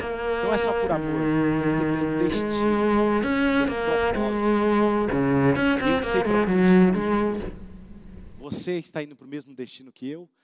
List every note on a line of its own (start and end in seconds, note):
0.00 0.90 A#3
0.90 2.30 D#3
2.33 3.23 G#3
3.23 3.67 C#4
3.67 4.14 A#3
4.15 5.08 G#3
5.11 5.55 C#3
5.55 5.79 C#4
5.80 6.02 C4
6.02 6.25 A#3
6.25 6.47 G#3
6.47 6.93 F#3
6.93 7.40 G#3